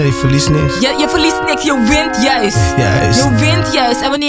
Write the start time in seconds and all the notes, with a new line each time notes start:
0.00 C#4 F4 C#5
0.46 C5
0.82 D#4 F#4 A#4 F#5
1.64 C4 D#4 G#4 G#5
2.08 F#5
2.49 C#4 F4 F5
3.30 C4 D#4 D#5
3.74 G#5